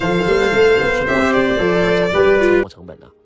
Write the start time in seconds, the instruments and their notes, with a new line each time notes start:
0.00 tuba F3, viola A4, trumpet C5, violin F5
0.25 tuba G3
0.52 tuba A3
0.81 tuba B3
1.07 tuba C4, viola G4, violin E5
1.33 violin D5
1.58 tuba F3, viola A4
2.13 tuba G3, viola G4, trumpet B4
2.39 viola F4